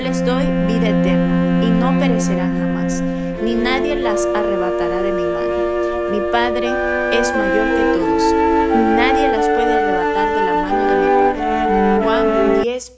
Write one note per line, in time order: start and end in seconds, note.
0.00 3.35 F3
0.00 3.35 C4
0.00 4.00 C5
0.00 6.63 F5
3.35 4.02 A3
3.35 7.34 F4
4.00 6.68 A#3
4.00 7.33 D5
6.63 7.34 B3
6.63 7.97 G5
7.33 8.00 C4
7.33 9.34 E4
7.33 7.66 C5
7.69 7.98 A#4
7.98 9.33 C#4
7.98 10.65 A4
7.98 8.66 A5
8.69 9.35 G5
9.33 10.67 D4
9.33 11.99 D4
9.33 10.00 F#5
10.00 10.67 A5
10.68 11.35 B3
10.68 11.34 G4
10.68 11.35 G5
11.35 11.68 A3
11.35 12.34 A4
11.35 11.99 F#5
11.68 12.01 G3
11.99 12.64 C#4
11.99 12.64 E5
12.06 12.64 A3
12.34 12.64 G4